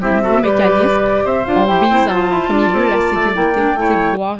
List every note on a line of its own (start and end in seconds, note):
0.00 0.42 C4
0.00 0.21 E4
0.00 0.21 G4
0.00 0.43 E5
0.21 0.42 F#4
0.21 0.41 A4
0.41 1.24 G3
0.41 1.44 G4
0.41 1.24 B4
0.41 1.26 D5
1.24 1.45 C4
1.24 2.49 C5
1.24 1.45 E5
1.44 1.67 D4
1.44 1.65 F4
1.44 1.66 F5
1.66 1.87 E4
1.66 1.87 G4
1.66 2.07 G5
1.89 2.06 C4
1.89 2.10 E4
2.06 2.27 F4
2.06 3.32 F4
2.06 3.32 A5
2.30 2.50 E4
2.50 2.70 D4
2.50 3.79 D5
2.73 2.91 C4
2.91 3.12 A#3
3.14 3.35 A3
3.32 3.73 A#3
3.32 3.53 E4
3.32 4.17 G5
3.55 3.75 D4
3.73 4.15 A3
3.73 4.17 E4
3.80 4.17 C#5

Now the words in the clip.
des nouveaux mécanismes, on vise en premier lieu la sécurité, tu sais, voir,